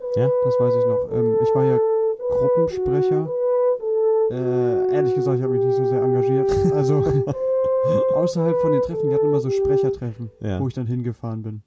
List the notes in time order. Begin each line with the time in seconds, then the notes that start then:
0.00 B4
1.08 A4
2.19 B4
2.70 F#4
3.25 B4
3.79 A4
4.33 F#4
5.40 G4
7.31 C5
8.35 B4
8.90 A4
9.44 G4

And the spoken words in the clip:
Ja? Das weiß ich noch. Ähm, ich war ja Gruppensprecher. Äh, ehrlich gesagt, ich habe mich nicht so sehr engagiert. Also außerhalb von den Treffen, wir hatten immer so Sprechertreffen, Ja. wo ich dann hingefahren bin.